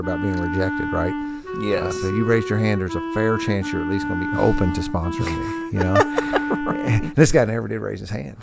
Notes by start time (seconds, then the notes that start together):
0.00 D4
1.43 F#4
2.86 E4
3.58 D4
5.00 E4
5.72 D4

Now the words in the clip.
about being rejected, right? Uh, yes. so you raised your hand. There's a fair chance you're at least going to be open to sponsoring me. You know, this guy never did raise his hand.